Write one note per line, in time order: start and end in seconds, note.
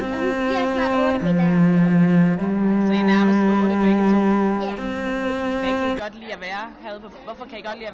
0.00 1.20 C4
1.21 2.38 F3
2.38 4.77 G3
4.77 5.97 C4